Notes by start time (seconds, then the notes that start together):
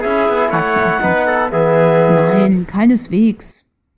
0.00 C#4 E4 G#4 E5
0.29 B3
0.48 A3 C#5 F#5
1.00 B3 D#4 B4
1.26 A4
1.50 E3 B3 G#4 E5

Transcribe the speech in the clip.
fragte Ahmed. Nein, keineswegs,